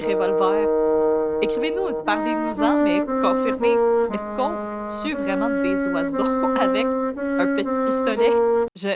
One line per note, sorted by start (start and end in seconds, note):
0.00 2.03 D#3
2.04 2.55 D#4
2.56 3.06 D4
3.06 3.56 C4
3.59 4.08 A#3
4.08 5.10 G#3
5.11 6.12 C#4
6.12 7.13 C4
7.15 7.64 C#4
7.64 8.14 C4
8.15 8.66 A#3